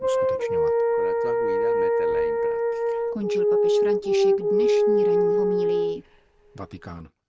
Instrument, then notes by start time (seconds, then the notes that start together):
horn
0.00 C5
0.39 A#4
3.19 G#4
4.03 G4
4.39 G#4